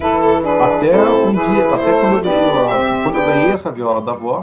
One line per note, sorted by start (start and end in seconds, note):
0.00 0.88 E3
0.00 0.43 E4
0.00 0.41 A4
0.00 0.20 B4
0.21 0.43 A4
0.41 0.88 D4
0.41 0.86 G#4
0.41 0.89 B4
0.88 1.32 A2
0.88 1.32 C4
0.88 1.34 E4
0.88 1.33 A4
1.32 1.79 E3
1.32 2.21 E4
1.32 1.78 G#4
1.32 1.77 B4
1.77 2.24 A3
1.77 2.22 A4
1.77 2.21 C5
2.22 2.66 B3
2.22 2.66 D4
2.22 3.54 G4
2.22 2.67 D5
2.66 3.10 C4
2.66 3.11 C4
2.66 3.12 E5
3.11 3.54 B3
3.11 3.54 D4
3.11 3.54 G5